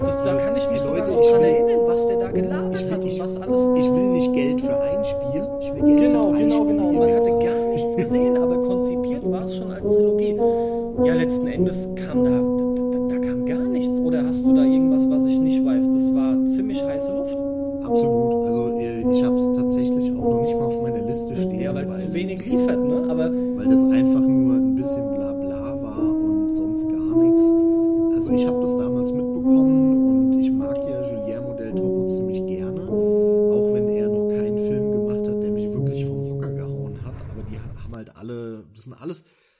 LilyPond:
\new Staff \with { instrumentName = "tuba" } { \time 4/4 \tempo 4 = 52 cis'4 ais4 fis4 b4 | cis'4 d'4 ais4 b4 | fis8 gis8 ais8 b8 fis8 b4.~ | b8 c'2 cis'4 ais8~ |
ais8 b4 ais4 fis4 b8~ | b8 c'4 cis'4 dis'4 e'8~ | e'8 b4 c'4 cis'4 fis8~ | fis8 gis2~ gis8 cis4 | }